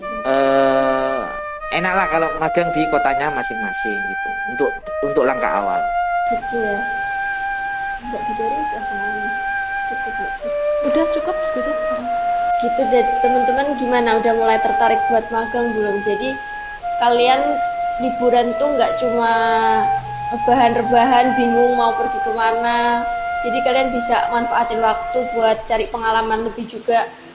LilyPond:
\new Staff \with { instrumentName = "flute" } { \time 4/4 \tempo 4 = 75 d''2 dis''4 f''4 | g''2 dis''4 f''4 | g''2 gis''4 g''4~ | g''4 d''4 dis''4 f''4 |
g''4 gis''4 g''4 gis''4~ | gis''4 f''2 e''4 | f''8 g''8 gis''4 g''2 | f''1 | }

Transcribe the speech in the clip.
eh, enaklah kalau magang di kotanya masing-masing gitu. Untuk untuk langkah awal. Gitu ya. Mbak Bidari udah pengalaman cukup nggak sih? Udah cukup segitu? Heeh. Gitu deh teman-teman gimana udah mulai tertarik buat magang belum? Jadi kalian liburan tuh nggak cuma rebahan-rebahan bingung mau pergi ke mana. Jadi kalian bisa manfaatin waktu buat cari pengalaman lebih juga.